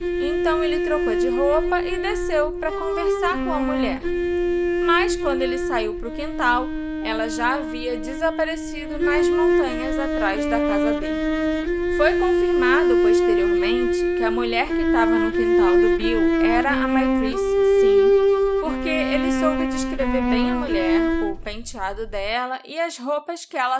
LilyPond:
\new Staff \with { instrumentName = "viola" } { \time 4/4 \tempo 4 = 90 f'1 | g'4 c'4 f'2~ | f'4 dis'2.~ | dis'4. f'4 dis'4 d'8~ |
d'8 dis'4 f'2~ f'8~ | f'2 e'4 f'4 | e'4 c'4 g'2 | c'2 b4 e'4 | }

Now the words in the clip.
então ele trocou de roupa e desceu para conversar com a mulher. Mas quando ele saiu para o quintal, ela já havia desaparecido nas montanhas atrás da casa dele. Foi confirmado posteriormente que a mulher que estava no quintal do Bill era a Maitrice, sim, porque ele soube descrever bem a mulher, o penteado dela e as roupas que ela